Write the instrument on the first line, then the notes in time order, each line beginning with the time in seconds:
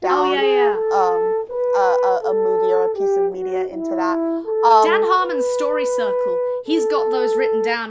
horn
0.02 F#4
0.37 G#4
0.72 A4
1.49 B4
2.20 A4
2.94 G4
3.32 F#4
3.71 E4
4.44 A4
5.19 B4
6.65 A4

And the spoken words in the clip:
down Oh yeah, yeah. um a, a, a movie or a piece of media into that. Um, Dan Harmon's story circle, he's got those written down